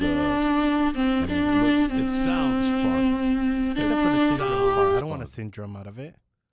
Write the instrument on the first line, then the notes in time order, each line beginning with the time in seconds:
viola
0.00 D4
0.94 C4
1.28 D4
1.89 C4
3.76 D4
4.39 G4